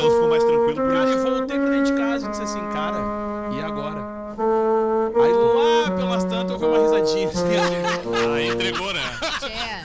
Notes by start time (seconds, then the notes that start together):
0.00 A#3
0.75 C4
1.47 C#4
2.22 G#3
4.37 A3
5.13 A#3
5.84 F#3
6.59 D#3
7.33 F3
8.02 A#2